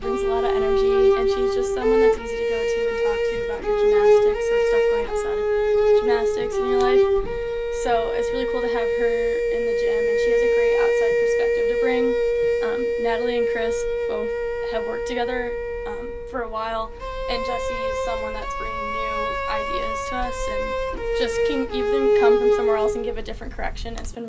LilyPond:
\new Staff \with { instrumentName = "viola" } { \time 4/4 \tempo 4 = 83 g'2~ g'8 a'8 ais'4~ | ais'4 gis'4 ais'4 gis'4~ | gis'4 g'4 ais'2~ | ais'1~ |
ais'1~ | ais'2.~ ais'8 c''8~ | c''4. cis''2~ cis''8 | c''4 ais'4 gis'2 | }